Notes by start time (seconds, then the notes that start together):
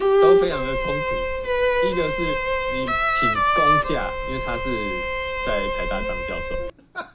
0.00 G4
0.50 C5
1.44 B4
1.92 C5
2.87 E5
3.34 D5
3.83 C5